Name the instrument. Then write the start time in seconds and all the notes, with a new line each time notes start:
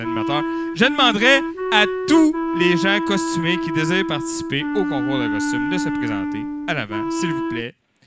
clarinet
0.00 E4
0.79 D4
1.16 E4
1.53 F#4
2.29 E4
4.56 D4
6.89 E4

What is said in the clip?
animateurs. Je demanderais, à tous les gens costumés qui désirent participer au concours de costumes de se présenter à l'avant, s'il vous plaît.